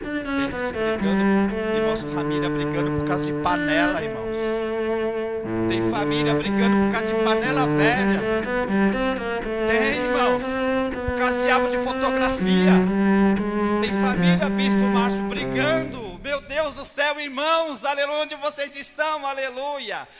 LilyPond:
\new Staff \with { instrumentName = "cello" } { \time 4/4 \tempo 4 = 121 d'8 cis'8 b8 a8 g4 a4 | d2. d'4 | a2. a,4 | d4 g4 a4 d4 |
g8 a8 b8 g8 c'8 ais8 a4 | b4 c'4 b2 | c'4 fis4 g4 gis4 | g8 f8 g2 c4 | }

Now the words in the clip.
Tem gente brigando, irmãos, família brigando por causa de panela, irmãos. Meu Deus. Tem família brigando por causa de panela velha. Meu Deus. Tem, irmãos, por causa de aba de fotografia. Tem família, Bispo Márcio, brigando. Meu Deus do céu, irmãos, aleluia, onde vocês estão, aleluia.